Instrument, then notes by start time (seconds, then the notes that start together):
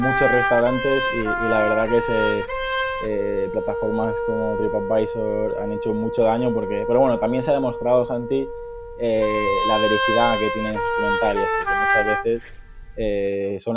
oboe
0.00 G4
0.65 C5
1.24 F4
1.86 A#4
2.47 C5
3.08 A#4
9.20 C5
10.74 A#4
11.34 A4
11.65 G4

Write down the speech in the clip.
muchos restaurantes y, la verdad que se, eh, plataformas como TripAdvisor han hecho mucho daño porque, pero bueno, también se ha demostrado, Santi, eh, la vericidad que tienen esos comentarios, porque muchas veces son